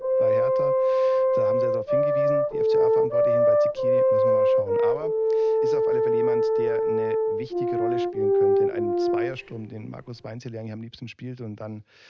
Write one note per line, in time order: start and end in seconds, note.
0.00 1.87 C5
1.87 2.50 D5
2.51 3.10 A4
3.10 3.72 D5
3.75 4.66 C5
4.66 4.98 A#4
5.01 7.50 A4
7.50 8.12 F4
8.12 8.72 G4
8.72 9.34 F4